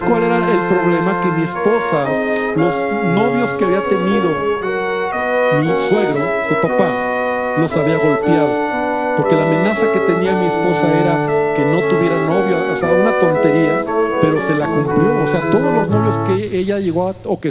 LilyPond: <<
  \new Staff \with { instrumentName = "trumpet" } { \time 4/4 \tempo 4 = 117 c''2. cis''4 | dis''4 f''2 cis''4~ | cis''4 fis''4 dis''4 fis''4 | e''4 dis''2 e''4 |
fis''2 e''2 | fis''2 e''2 | fis''4 d''4 e''4 cis''4 | d''8 cis''8 b'2 a'4 | }
  \new Staff \with { instrumentName = "horn" } { \time 4/4 a'2. ais'4 | gis'1 | fis'8 gis'8 ais'4 b'4 fis'4 | gis'8 ais'8 b'2 a'4~ |
a'4 b'2 a'4~ | a'2~ a'8 b'8 a'8 g'8 | fis'2 e'2 | a'2 gis'4 e'4 | }
  \new Staff \with { instrumentName = "trombone" } { \time 4/4 f'1 | dis'4 cis'2.~ | cis'4 fis'2 cis'8 dis'8 | e'4 fis'2 e'4 |
d'2. cis'4 | d'2. cis'4~ | cis'4 b2 a8 b8 | cis'8 a8 fis'4 e'8 d'8 cis'4 | }
  \new Staff \with { instrumentName = "tuba" } { \time 4/4 f2. ais4 | c'4 cis'4 cis4 cis'8 b8 | ais8 gis8 fis4 b4 ais4 | cis'4 b2 cis'4 |
d'4 b4 g4 a8 g8 | fis8 e8 d4 a2 | ais4 b4 gis4 a8 gis8 | fis8 e8 d4 e4 a,4 | }
>>